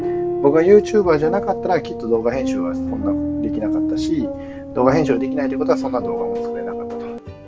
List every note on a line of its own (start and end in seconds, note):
0.00 1.20 F4
1.22 2.39 A#3
2.39 2.99 C4
3.00 3.58 D4
3.58 4.18 D#4
4.20 4.78 C#4
4.78 5.98 C4
5.99 7.18 A#3